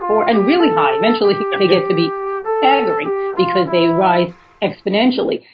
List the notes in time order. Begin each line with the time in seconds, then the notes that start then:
0.00 F4
0.31 G4
0.58 A4
1.23 G4
2.44 A4
3.04 G4
3.36 F4
3.66 E4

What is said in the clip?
four, and really high. Eventually, they get to be staggering because they rise exponentially.